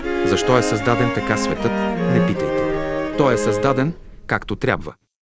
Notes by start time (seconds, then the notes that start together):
0.00 C#4 F4 G#4 F5
0.40 C4 D#4
0.78 A#3 C#4 C#5
1.17 G#3 C4 C5
1.54 G3 A#3 A#4 D#5
1.94 F3 G#4 C#5
2.33 D#3 D#4 G4 C5
2.74 C#5
3.11 G#3 G#4 C5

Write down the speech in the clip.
Защо е създаден така светът, не питайте. Той е създаден както трябва.